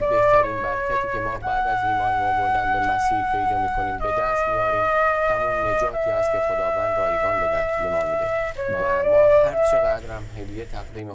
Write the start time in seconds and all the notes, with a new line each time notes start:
0.00 D5
0.43 C#5
1.41 F#5
3.99 D#5
5.92 E5
8.56 C#5
9.02 D5
9.51 E5